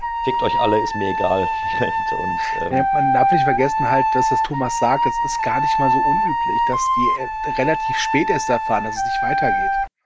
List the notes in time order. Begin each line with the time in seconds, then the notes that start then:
0.00 A#5
0.90 A5
2.70 G5
3.58 A5
4.51 A#5
5.38 A5
6.27 A#5
6.72 C6
7.18 A5
8.96 G5